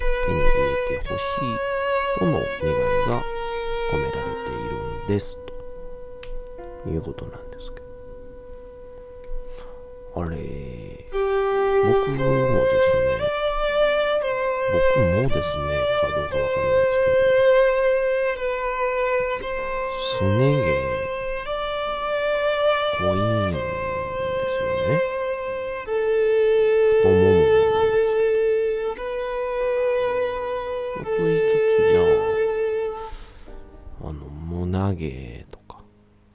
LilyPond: \new Staff \with { instrumentName = "violin" } { \time 4/4 \tempo 4 = 58 b'4 cis''4. b'8 ais'4~ | ais'4 b'2.~ | b'2~ b'8. g'4 c''16~ | c''8. d''4 c''4 d''4 c''16~ |
c''4.~ c''16 b'4 c''4~ c''16~ | c''8. d''2 c''4~ c''16~ | c''4 a'2. | b'2 a'2 | }